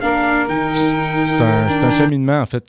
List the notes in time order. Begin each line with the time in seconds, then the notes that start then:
0.00 A#3 D4 A#4 F5
0.48 D#3 D#4 G5
1.67 D4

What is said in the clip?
c'est un, c'est un cheminement, en fait.